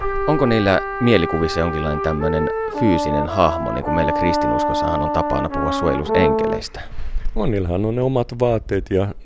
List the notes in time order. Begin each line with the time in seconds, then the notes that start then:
0.00 G4
2.19 A4
2.74 D4
3.28 E4
3.85 D4
5.49 C#4
6.06 A3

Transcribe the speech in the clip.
Onko niillä mielikuvissa jonkinlainen tämmöinen fyysinen hahmo, niin kuin meillä kristinuskossahan on tapana puhua suojelusenkeleistä? On, niillähän on ne omat vaatteet ja